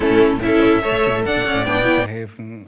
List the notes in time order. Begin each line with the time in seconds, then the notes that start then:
0.00 A3 C#4 E4 A4
0.41 C#4 E4 A4 E5
0.81 A3 A4 C#5
1.25 D4 D5 F#5
1.45 C#4
1.65 B3 D4 G5
1.83 E4